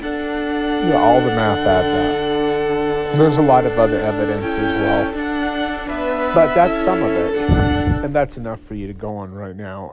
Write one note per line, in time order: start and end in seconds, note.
0.00 1.46 D4
0.00 4.41 D4
0.00 5.87 A4
0.00 4.40 F#5
1.47 3.66 D3
3.66 4.39 D4
4.40 5.13 C#4
4.40 5.14 E4
4.40 5.13 G5
5.14 6.60 D4
5.14 5.87 D4
5.14 5.88 F#5
5.87 6.60 B3
5.87 6.60 B4
5.87 7.31 E5
6.60 7.33 C#4
6.60 7.32 E4
6.60 8.07 A4
7.31 8.06 D4
7.31 8.10 D4
7.31 8.05 F#5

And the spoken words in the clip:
All the math adds up. There's a lot of other evidence as well, but that's some of it. And that's enough for you to go on right now.